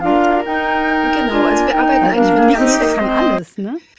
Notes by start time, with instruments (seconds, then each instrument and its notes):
0.00 bassoon D4, clarinet F4, oboe A#4, flute F5
0.44 clarinet D#4, bassoon D#4, flute G5
1.29 bassoon D4, clarinet F4, flute G#5
1.71 clarinet D#4, bassoon D#4, flute G5
2.13 bassoon A#3, clarinet D4, flute F5
2.36 oboe G#4
2.52 clarinet D#4, oboe G4, flute D#5
2.58 bassoon C4
2.79 bassoon A#3
2.98 bassoon G#3, clarinet C4, oboe C5